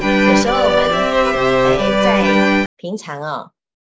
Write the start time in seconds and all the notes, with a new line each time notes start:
0.00 G3 D4 B4 G5
0.45 B3 G4 D5
0.92 C4 E5
1.12 C5
1.23 B4
1.32 C3 C5
1.76 G3 B4 D5
2.20 D4 G5